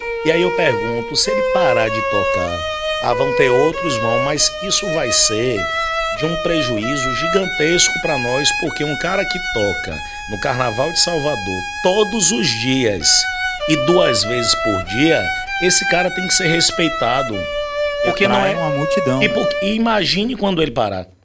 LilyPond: \new Staff \with { instrumentName = "violin" } { \time 4/4 \tempo 4 = 97 ais'2 c''4 cis''4 | dis''4 b'4 cis''4 dis''4~ | dis''4 e''4 dis''4 e''4 | fis''4 gis''4 fis''2 |
gis''1~ | gis''4 fis''4 d''4 e''4 | fis''4 g''4 fis''4 e''4 | d''2 cis''4 d''4 | }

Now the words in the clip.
E aí eu pergunto: se ele parar de tocar, ah, vão ter outros, vão, mas isso vai ser de um prejuízo gigantesco para nós, porque um cara que toca no Carnaval de Salvador todos os dias e duas vezes por dia, esse cara tem que ser respeitado. E porque não é uma multidão. E, né? por... e imagine quando ele parar.